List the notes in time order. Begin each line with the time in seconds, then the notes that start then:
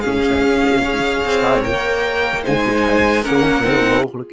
0.00 C#4 G#4 F5
0.82 G#4 C#5
1.25 C4
1.62 A#3 A#4 G5
2.42 G#3 D#4 C5 G#5
3.22 A#3 C#4 A#4 F#5
3.64 C4 D#4